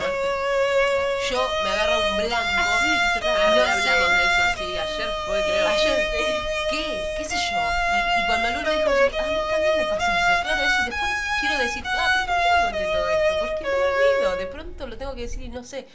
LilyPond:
\new Staff \with { instrumentName = "violin" } { \time 4/4 \tempo 4 = 132 cis''2. dis''4~ | dis''4 f''2 dis''4 | f''2 dis''2~ | dis''1 |
f''2. dis''8 cis''8 | dis''2 f''4 fis''4 | gis''2 fis''4 f''4 | dis''2 cis''2 | }